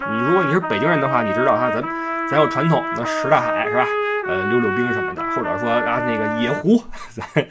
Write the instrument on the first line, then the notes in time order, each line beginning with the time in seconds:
trumpet
0.00 C#4
0.62 D#4
1.81 E4
3.03 D#4
3.64 G#4
4.23 F#4
5.17 E4
5.43 D4